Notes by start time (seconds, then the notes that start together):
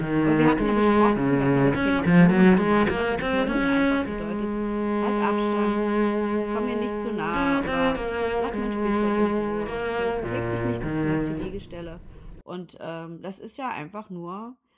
0.00 D#3
0.58 G#3
1.16 C#3
1.74 C#4
2.05 F3
2.29 F#3
2.57 G#3
2.89 A#3
3.21 C4
3.47 C#4
4.06 G#3
7.33 C#4
7.67 C4
7.95 A#3
8.52 G#3
9.66 A#3
10.22 A#2
10.83 D#3